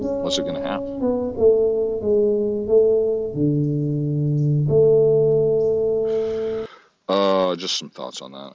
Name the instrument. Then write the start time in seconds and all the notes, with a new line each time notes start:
tuba
0.00 C#4
1.00 B3
1.37 A3
2.01 G#3
2.67 A3
3.34 D3
4.68 A3